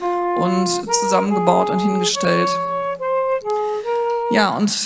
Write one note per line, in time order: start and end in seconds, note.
0.00 0.84 F4
0.86 1.26 A#4
1.26 2.12 G#4
2.13 2.98 C#5
2.98 3.41 C5
3.41 3.82 G#4
3.82 4.46 A#4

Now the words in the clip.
und zusammengebaut und hingestellt. Ja, und